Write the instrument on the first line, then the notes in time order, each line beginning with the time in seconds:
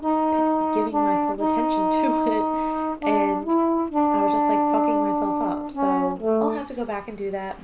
saxophone
0.00 D#4
0.90 D4
1.36 D#4
2.98 D4
3.43 E4
3.89 D4
5.71 C#4
6.17 A3